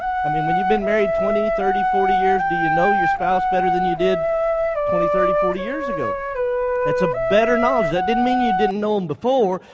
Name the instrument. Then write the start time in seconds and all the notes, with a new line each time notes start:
flute
0.00 F#5
0.80 E5
1.59 F#5
2.38 G5
3.18 F#5
3.97 E5
4.75 D5
5.56 C#5
6.35 B4
7.13 E5
7.93 F#5